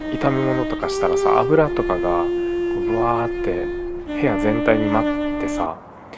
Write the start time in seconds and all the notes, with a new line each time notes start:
0.00 D#4
0.80 G4
1.65 F4
4.07 D4